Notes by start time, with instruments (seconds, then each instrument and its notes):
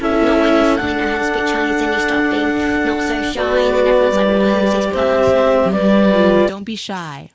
0.00 cello C#4, viola E4, horn A4, clarinet E5
0.76 cello D4, viola D4, clarinet F#5
3.34 cello B3, viola F#4, horn B4, clarinet D5
4.11 cello G3, viola G4
4.91 cello C4, horn C5, clarinet E5
5.72 cello G3, horn B4, clarinet D5
6.12 viola F4